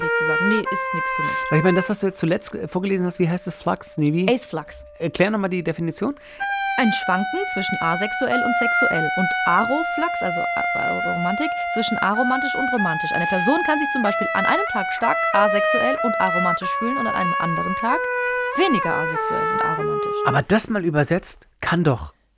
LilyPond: \new Staff \with { instrumentName = "trumpet" } { \time 4/4 \tempo 4 = 94 ais'4 c''2 d''4~ | d''1~ | d''2 g''4 fis''4~ | fis''4 f''4 fis''4 f''4~ |
f''2. fis''4 | gis''2 e''4 fis''8 e''8 | dis''4 e''4 cis''2 | b'4 cis''8 b'8 a'4 gis'4 | }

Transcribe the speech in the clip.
Weg zu sagen, nee, ist nichts für mich. Ich meine, das, was du jetzt zuletzt äh, vorgelesen hast, wie heißt das? Flux? Wie? Ace Flux. Erklär nochmal die Definition. Ein Schwanken zwischen asexuell und sexuell und Aroflux, also Romantik, zwischen aromantisch und romantisch. Eine Person kann sich zum Beispiel an einem Tag stark asexuell und aromantisch fühlen und an einem anderen Tag weniger asexuell und aromantisch. Aber das mal übersetzt kann doch